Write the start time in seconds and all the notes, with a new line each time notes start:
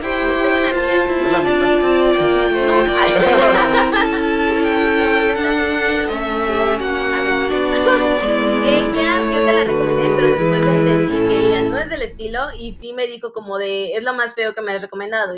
0.00 E4 G4 C5 G5
0.71 F4 A5
1.07 E4
1.44 D4 D5
1.81 C4
2.13 A#3 G5
2.50 A3 C5
2.87 A#3 D5
3.24 C4 C5
3.56 E4 A#4
3.92 C#4 A4 A5
4.63 G5
5.35 D4 F#5
6.08 A3 C#4 E5
6.46 G4
6.79 A#3 F#4 F#5
7.48 B3 D4 D5
8.18 G#3 B3
8.26 E4
8.94 A3 C#5
9.65 D3 F#4 B4
10.03 G#3
10.18 F#3
10.36 E3 G#3 E4
11.06 A2 C#4 A4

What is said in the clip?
No tengo una amiga que ¿No es la misma siempre? No. no, no es la misma, pero eh, a veces sí. ella, yo se la recomendé, pero después entendí que ella no es del estilo y sí me dijo como de, es lo más feo que me has recomendado.